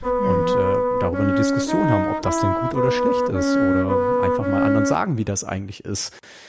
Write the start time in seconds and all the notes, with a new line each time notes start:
0.02 B3
1.11 C#4
1.66 D#4
2.22 E4
2.74 B3
3.33 C#4
3.86 B3
4.39 C#4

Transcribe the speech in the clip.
mhm. und äh, darüber eine Diskussion haben, ob das denn gut oder schlecht ist oder einfach mal anderen sagen, wie das eigentlich ist.